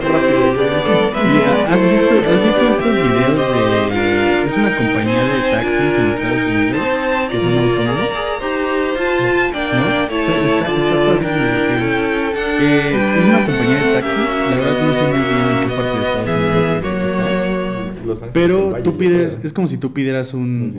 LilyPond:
<<
  \new Staff \with { instrumentName = "violin" } { \time 4/4 \tempo 4 = 107 c''4 d''4 e''8. d''16 c''4 | d''4 e''4 dis''4 f''4 | g''4 gis''2 g''4 | a''4 ais''2. |
a''4 g''4 a''2 | g''2 fis''4 g''4 | fis''4 e''4 dis''4 e''4 | dis''4 e''4 cis''2 | }
  \new Staff \with { instrumentName = "violin" } { \time 4/4 g'4. a'8 b'4 a'4~ | a'8 g'4. c''4 ais'4~ | ais'4 c''4 ais'2 | c''4 d''2 c''4~ |
c''4 d''4 cis''4 d''4 | ais'4 a'2 b'4 | a'4 g'8 fis'2~ fis'8~ | fis'4 gis'4 fis'2 | }
  \new Staff \with { instrumentName = "viola" } { \time 4/4 e'4 d'4 b4 e'4 | d'4 c'4 g'4 f'4 | dis'2 f'4 dis'4~ | dis'4 f'4 gis'16 ais'16 gis'8 g'4 |
f'4 d'4 e'4 f'4 | e'2 d'2 | c'4 cis'4 b4 cis'4 | b2 ais2 | }
  \new Staff \with { instrumentName = "cello" } { \time 4/4 c'4 b4 gis4 a4 | b4 c'2 d'4 | dis'4 c'4 d'4 dis'4 | c'4 ais2 dis'4 |
f'4 ais4 a4 d4 | d'4 cis'4 d'4 g4 | a4 ais4 b4 ais4 | b4 e4 fis2 | }
>>